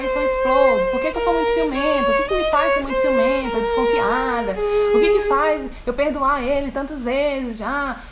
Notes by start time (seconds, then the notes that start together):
0.00 C5
1.13 A#4
1.74 C#5
2.28 D#5
2.54 C#5
2.88 C5
3.42 A#4
4.54 G#4